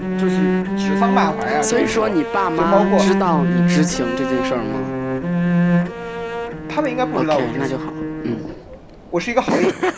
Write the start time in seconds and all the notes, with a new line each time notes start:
0.00 F#3
0.66 G3
1.29 A3
1.96 A#3
2.64 G3
3.24 F3
3.92 C4
4.56 C3
5.21 F3
5.86 A#3
6.51 D#3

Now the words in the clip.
就是指桑骂槐啊。所以说你爸妈括知道你知情这件事儿吗 他们应该不知道我？OK，是那就好。嗯，我是一个好演员，